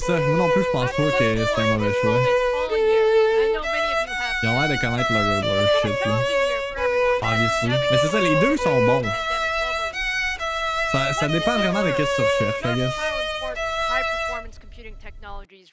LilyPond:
\new Staff \with { instrumentName = "violin" } { \time 4/4 \tempo 4 = 133 b'2 cis''4 d''8 cis''8 | b'2 a'2 | e''4 fis''2 e''4 | d''4 cis''2 b'4 |
e''4 d''4 cis''4 b'4 | e''2 fis''4 e''4~ | e''4 dis''4 cis''2 | dis''2 e''2 | }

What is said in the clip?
ça. today. Moi non plus, je pense I've been pas que c'est un mauvais choix. moment All year, and I know many of you have Ils ont too. l'air de connaître leur, leur a shit, là. year for everyone Obviously. Mais c'est navigated ça, les the deux sont bons. Ça, ça dépend vraiment de qu'est-ce que tu recherches, I guess. how important high performance computing technologies